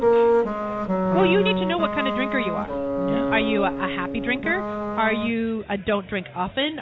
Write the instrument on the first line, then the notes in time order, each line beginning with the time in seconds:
bassoon
0.00 A#3
0.43 G#3
0.87 F#3
1.77 G#3
2.66 C#3
4.42 G#3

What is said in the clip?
chronic. Well, you need to know what kind of drinker you are. Mm-hmm. Yeah. Are you a, a happy drinker? Are you a don't drink often?